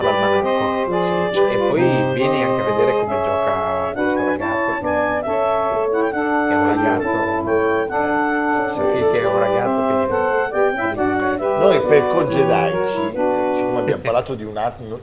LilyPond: <<
  \new Staff \with { instrumentName = "clarinet" } { \time 4/4 \tempo 4 = 137 d''4 dis''4 d''2 | c''4 dis''2 e''4~ | e''4 fis''8 gis''8 a''4 gis''4 | e''4. fis''16 g''16 fis''4. g''8 |
a''4 g''4 fis''2 | d''2 e''4 fis''4 | g''4 fis''4 e''4 d''4 | cis''2 b'2 | }
  \new Staff \with { instrumentName = "saxophone" } { \time 4/4 b'4 c''2 b'4 | g'4 c''2 cis''4~ | cis''4 b'4 cis''4 d''4 | cis''2 a'2~ |
a'4 cis''4 a'2 | g'8 a'8 b'4 c''2 | d''8 e''8 d''8 cis''8 b'2~ | b'4 ais'4 fis'2 | }
  \new Staff \with { instrumentName = "saxophone" } { \time 4/4 g'2 gis'4 g'8 f'8 | dis'4 g'4 gis'2~ | gis'4 fis'4 e'4 d'4 | a'4. e'8 d'2 |
e'2 d'2~ | d'4 g'2 a'4 | g'8 e'8 fis'4 g'4 fis'4 | g'4 fis'8 e'8 d'2 | }
  \new Staff \with { instrumentName = "tuba" } { \time 4/4 g4 c'4 f4 g4 | c4 c'4 gis4 cis'4~ | cis'4 d'4 cis'4 b4 | cis'4 a4 d'2 |
cis'4 a4 d'4. cis'8 | b8 a8 g4 c'4 b8 a8 | b8 cis'8 d'4 g8 a8 b4 | e4 fis4 b2 | }
>>